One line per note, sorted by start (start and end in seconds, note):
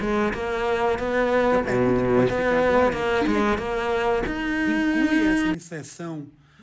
0.00 0.33 G#3
0.33 0.98 A#3
0.98 1.64 B3
1.64 2.29 B2
2.29 2.92 B3
2.92 3.25 A#3
3.26 3.58 G#3
3.58 4.23 A#3
4.26 5.54 D#4